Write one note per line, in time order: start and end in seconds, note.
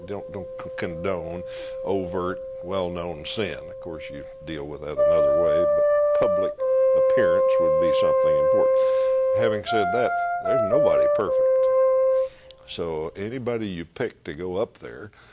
0.00 4.96 C5
4.96 6.56 D5
6.58 9.65 C5
9.65 10.44 F5
10.44 10.70 E5
10.70 11.24 D5
11.25 12.33 C5